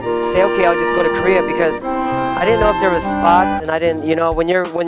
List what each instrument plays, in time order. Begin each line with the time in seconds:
0.00 bassoon A#3, clarinet F4, oboe D5, flute A#5
1.79 bassoon C4, clarinet E4, oboe C5, flute G5
2.40 bassoon F3, clarinet F4, flute A5
2.73 clarinet E4
3.01 bassoon G3, clarinet D4, flute G5
3.30 oboe B4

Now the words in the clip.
say, okay, I'll just go to Korea because I didn't know if there was spots, and I didn't, you know, when you're when